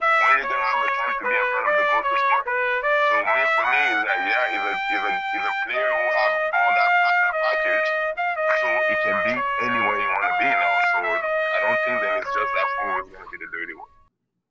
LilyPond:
\new Staff \with { instrumentName = "trumpet" } { \time 4/4 \tempo 4 = 147 e''4 cis''2 b'4 | d''4 cis''4 b'4 d''4 | e''4 fis''4 g''2~ | g''2 dis''2 |
f''2 dis''2 | f''8 dis''2~ dis''8 cis''4~ | cis''4 f''2 e''8 dis''8~ | dis''2 cis''2 | }